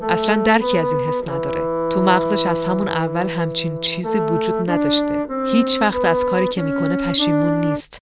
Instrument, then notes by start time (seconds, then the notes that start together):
bassoon
0.00 A3
0.59 B3
1.26 E3
4.02 A3
4.66 D4
5.27 C4
5.90 B3
6.56 C#4
7.17 D4